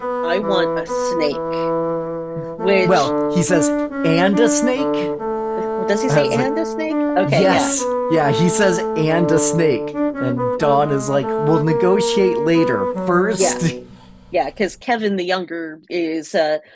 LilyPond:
\new Staff \with { instrumentName = "bassoon" } { \time 4/4 \tempo 4 = 139 b4 e4 b4 e4~ | e2 a4 d4 | d'4 cis'4 d'4 d4 | a1 |
d'4 cis'4 b4 a4~ | a4 d2 d'8 cis'8 | b8 a8 gis4 a4 ais4~ | ais4 b4 fis4 b,4 | }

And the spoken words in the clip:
I want a snake. Which, well, he says, and a snake? Well, does he say was like, and a snake? Okay, yes. Yeah. he says, and a snake. And Don is like, we'll negotiate later. First, Yeah. yeah. because Kevin the younger is uh,